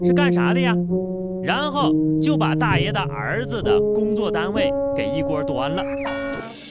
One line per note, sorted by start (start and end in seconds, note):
0.00 0.89 F3
0.89 1.79 F#3
1.79 2.69 D#3
2.70 3.61 C#3
3.62 4.53 G#3
4.55 6.36 C#4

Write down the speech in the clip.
是干啥的呀？”然后就把大爷的儿子的工作单位给一锅端了。